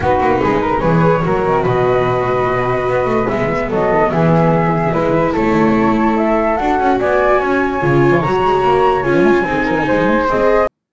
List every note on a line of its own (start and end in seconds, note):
0.00 0.19 B3
0.00 0.83 D#4
0.00 0.40 F#4
0.00 0.78 B4
0.20 0.41 A#3
0.43 0.82 G#3
0.43 0.61 G#4
0.61 0.80 A#4
0.78 1.23 E3
0.78 1.22 G#4
0.78 1.21 B4
0.78 1.61 C#5
1.22 1.66 F#3
1.22 3.27 F#4
1.22 1.62 A#4
1.62 2.88 B2
1.62 3.68 B4
1.62 3.28 D#5
2.88 3.05 B3
3.05 3.26 A3
3.27 3.70 G#3
3.27 4.91 B3
3.27 3.69 E5
3.68 4.11 F#3
3.68 4.10 A4
3.68 4.10 D#5
4.10 4.94 E3
4.10 4.93 G#4
4.10 5.33 E5
4.92 5.35 G#3
4.92 6.56 E4
4.92 5.32 B4
5.32 6.59 A3
5.32 6.96 A4
5.32 6.17 C#5
6.17 6.56 E5
6.56 6.79 D4
6.56 7.80 F#4
6.56 6.97 F#5
6.79 7.00 C#4
6.98 7.41 B3
6.98 7.39 D5
6.98 8.21 G#5
7.39 7.82 C#4
7.39 9.45 C#5
7.80 8.23 C#3
7.80 8.21 F4
8.21 8.44 F#3
8.21 9.03 F#4
8.21 9.02 A#5
8.44 8.63 G#3
8.63 9.04 A#3
9.02 9.43 C#4
9.02 9.44 F4
9.02 10.26 G#5
9.43 9.84 C4
9.43 10.27 D#4
9.43 9.65 G#4
9.65 9.85 A#4
9.87 10.28 G#3
9.87 10.67 C5
10.28 10.67 C4
10.28 10.67 G#4
10.28 10.67 D#5